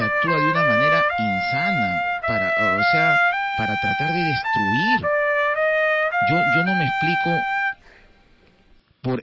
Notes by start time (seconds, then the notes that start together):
0.00 D5
0.27 C5
0.54 D5
1.09 F5
2.22 E5
2.78 F5
3.32 G5
4.44 A5
5.02 D5
5.55 D#5
6.11 F5
6.66 G5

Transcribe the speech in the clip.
actúa de una manera insana para, o sea, para tratar de destruir. Yo, yo no me explico por